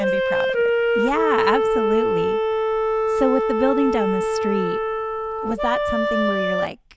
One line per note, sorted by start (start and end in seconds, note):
0.00 0.54 C5
0.54 1.10 A#4
1.13 5.57 A4
5.57 6.67 D5